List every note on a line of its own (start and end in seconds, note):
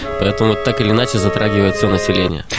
0.00 1.15 C#4
0.00 1.15 G#4
0.00 1.74 C#5
0.00 1.15 E5
1.15 1.70 F#3
1.15 1.72 A4
1.15 2.28 D#5
1.70 2.28 G#3
1.70 2.01 G#4
1.70 2.28 C5
2.02 2.28 F#4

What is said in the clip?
Поэтому так или иначе затрагивает все население.